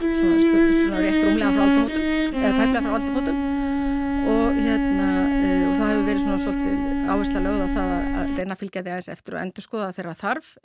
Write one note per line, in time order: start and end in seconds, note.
0.00 0.92 E4
0.92 1.39 D#4
1.40 1.87 C#4
1.87 2.32 D#4
2.32 2.78 C4
2.78 8.41 C#4